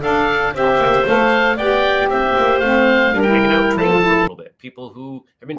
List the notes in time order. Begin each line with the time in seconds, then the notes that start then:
0.00 D4 A4 F5
0.53 C4 G4 C5 E5
0.77 A#3
1.05 A3 A4 F5
1.56 B3 G4 D5 G5
2.07 C4 C5 E5
2.36 A#3
2.59 A3 C4 F5
3.11 G3 D4 A#4
3.22 E4 G5
3.75 F3 A4 A5
3.89 F4
4.02 E4